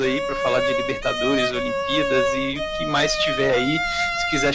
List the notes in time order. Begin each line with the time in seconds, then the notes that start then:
0.02 C#5
1.02 D#5
1.52 C#5
2.55 D#5
3.52 F5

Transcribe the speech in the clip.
aí para falar de Libertadores, Olimpíadas e o que mais tiver aí. Se quiser